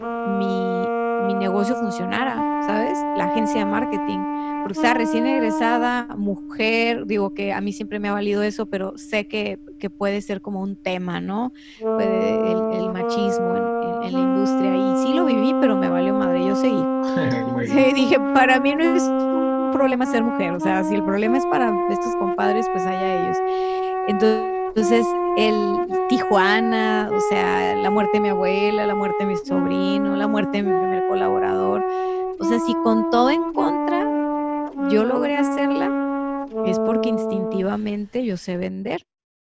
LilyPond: \new Staff \with { instrumentName = "saxophone" } { \time 4/4 \tempo 4 = 51 ais2 d'2 | dis'4 d'2.~ | d'2 a4 ais4 | c'2. cis'4 |
c'4 cis'8 dis'8 f'4 fis'4~ | fis'4 f'4 fis'4 gis'4~ | gis'4 cis'4 fis'4. e'8~ | e'8 d'4 cis'16 b16 cis'4 a4 | }